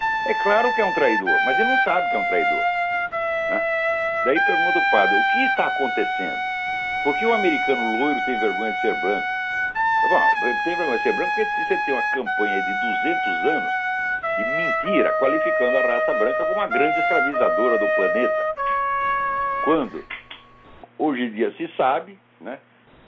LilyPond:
\new Staff \with { instrumentName = "trumpet" } { \time 4/4 \tempo 4 = 97 a''2 g''4 f''4~ | f''4 e''2 g''4~ | g''4 fis''2.~ | fis''2.~ fis''8. a''16~ |
a''8. gis''2. fis''16~ | fis''2. e''4 | dis''2. f''4 | dis''2 cis''2 | }